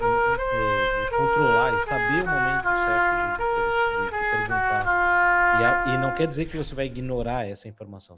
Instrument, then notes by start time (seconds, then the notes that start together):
oboe
0.00 A#4
0.37 C5
1.10 A#4
1.86 G#4
2.25 F#4
2.63 F4
3.38 A#4
4.11 G#4
4.49 F#4
4.84 F4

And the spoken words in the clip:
é, de controlar e saber o momento certo de, entrevista, de, de perguntar. E, a, e não quer dizer que você vai ignorar essa informação.